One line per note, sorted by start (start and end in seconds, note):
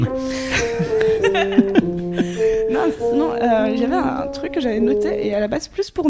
0.05 0.58 C4
0.58 0.88 A#3
0.88 1.18 A3
1.19 1.78 G3
1.81 2.35 F3
2.35 2.95 A3
2.99 3.57 A#3
3.57 4.15 C4
4.15 4.74 C#4
4.75 5.33 G#3